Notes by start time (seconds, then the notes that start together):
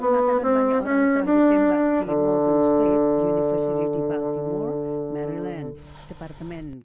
0.00 B3
0.42 C4
0.83 C#4
1.24 D4
2.06 D3